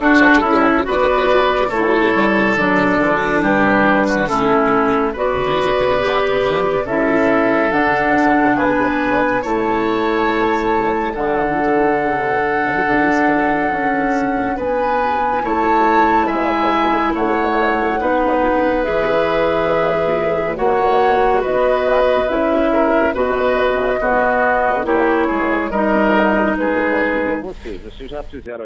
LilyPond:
<<
  \new Staff \with { instrumentName = "flute" } { \time 4/4 \tempo 4 = 70 a'4 d''4 cis''4 d''4 | b'4 a'4 d''2 | e''4 fis''4 gis''4 a''4~ | a''4 fis''2.~ |
fis''4 gis''4 a''4 gis''4 | fis''2 e''2 | fis''4 dis''4 e''4 dis''4~ | dis''4 cis''4 dis''4 b'4 | }
  \new Staff \with { instrumentName = "oboe" } { \time 4/4 fis'8 e'8 b'4 a'2 | g'8. fis'16 e'4 b'2 | a'2 b'4 cis''4~ | cis''4 a'2.~ |
a'4 b'4 cis''4 e''4 | cis''4 b'2. | cis''4 b'4. ais'8 b'4 | fis'4 g'8 gis'8 ais'4 gis'4 | }
  \new Staff \with { instrumentName = "clarinet" } { \time 4/4 d'8 e'8 fis'4 e'4 d'4~ | d'4 cis'4 fis'4 g'4 | e'4 d'2 e'4~ | e'4 d'2.~ |
d'2 e'2~ | e'4 dis'4 gis'2 | fis'2 e'4 fis'4 | b4 e'4 dis'2 | }
  \new Staff \with { instrumentName = "bassoon" } { \time 4/4 d'8 cis'8 b4 a8 g8 fis8 d8 | g4 a4 b2 | cis'4 d'4 b4 a4~ | a4 d2 d'4 |
cis'4 b4 a4 gis4 | a4 b4 e2 | ais4 b4 cis'4 b,4 | b4 ais8 gis8 g4 gis4 | }
>>